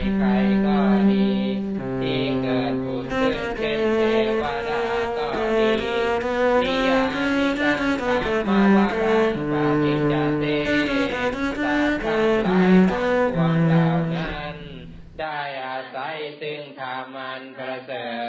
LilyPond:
\new Staff \with { instrumentName = "cello" } { \time 4/4 \tempo 4 = 135 g1 | c2. c'8 ais8 | a2 ais2 | a4 ais4 b4 c'4 |
cis'4 d'8 cis'8 b8 a8 g4 | a4 d2. | d'8 cis'8 b8 cis'8 d'4 a4 | fis4 b4 e2 | }